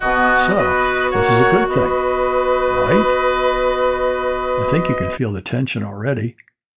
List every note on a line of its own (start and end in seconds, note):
0.00 0.57 B2
0.00 0.54 B3
0.00 0.55 F#4
0.00 1.10 D#5
0.54 1.13 B3
0.54 5.16 F#4
0.54 1.10 B4
1.10 1.67 A#3
1.10 1.66 C#5
1.10 1.66 F#5
1.67 5.17 B3
1.67 5.17 B4
1.67 5.17 D#5